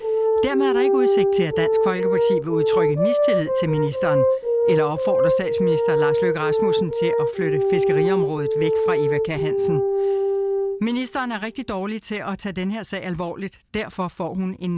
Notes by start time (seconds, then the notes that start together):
0.00 A4
0.49 G4
1.49 A4
1.95 A#4
2.48 A4
2.96 D5
3.45 C5
3.67 A#4
3.92 C5
4.43 A#4
4.94 C5
5.43 A#4
6.38 A4
6.87 A#4
7.33 G4
8.33 A4
9.34 G4